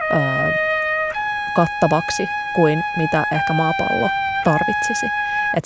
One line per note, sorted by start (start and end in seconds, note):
0.00 1.11 D#5
1.13 3.33 G#5
3.33 4.44 G5
4.45 5.56 G#5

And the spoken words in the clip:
ö, kattavaksi kuin mitä ehkä maapallo tarvitsisi. Et